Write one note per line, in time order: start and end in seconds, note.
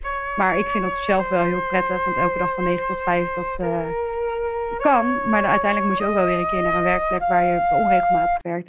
0.03 1.18 C#5
1.18 3.58 C5
3.62 4.79 A#4
4.79 5.99 C#5
5.99 7.19 D#5
7.19 8.39 F5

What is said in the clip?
Maar ik vind dat zelf wel heel prettig, want elke dag van 9 tot 5, dat kan, maar uiteindelijk moet je ook wel weer een keer naar een werkplek waar je onregelmatig werkt.